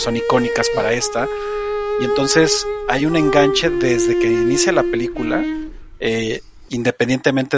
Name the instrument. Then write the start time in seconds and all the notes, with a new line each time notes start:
viola
0.00 A#4
0.99 G#4
3.08 G4
3.61 F4
5.15 D#4